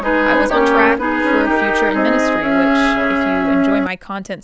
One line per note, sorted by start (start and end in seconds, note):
0.00 0.48 G#3
0.00 0.49 D#4
0.00 0.48 G#4
0.00 0.48 B4
0.48 0.98 A#3
0.48 0.98 C#4
0.48 0.96 G4
0.48 0.97 C#5
0.98 1.22 B3
0.98 2.43 D#4
0.98 1.45 G#4
0.98 1.46 B4
1.23 1.47 C#4
1.45 1.94 D#4
1.45 1.93 G4
1.45 1.94 A#4
1.93 2.40 C4
1.93 3.86 G#4
1.93 2.42 D#5
2.40 2.88 C#4
2.40 3.87 C#4
2.40 3.87 E5
2.95 3.41 C#3
3.41 3.87 C#4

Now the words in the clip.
I was on track for a future in ministry, which, if you enjoy my content,